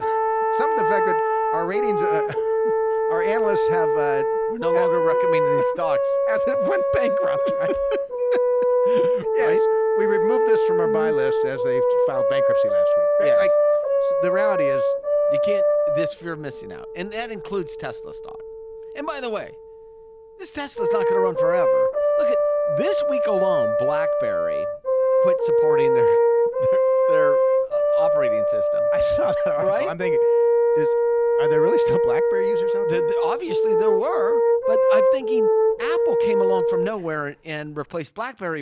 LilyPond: \new Staff \with { instrumentName = "horn" } { \time 4/4 \tempo 4 = 52 a'4. gis'8 a'2 | b'4 cis''2 b'4 | a'2 b'8 cis''8 d''4 | cis''4 d''4 a'2~ |
a'2 ais'8 c''8 d''4~ | d''4. c''8 ais'4 c''4 | d''2 ais'2~ | ais'4 a'8 ais'8 c''8 a'8 ais'4 | }